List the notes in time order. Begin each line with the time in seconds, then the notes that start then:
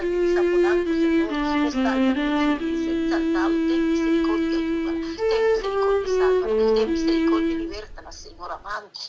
0.00 F4
0.86 E4
1.29 D4
1.73 C4
2.15 D4
2.59 E4
5.18 A4
5.61 G4
6.05 F#4
6.44 A3
6.86 E4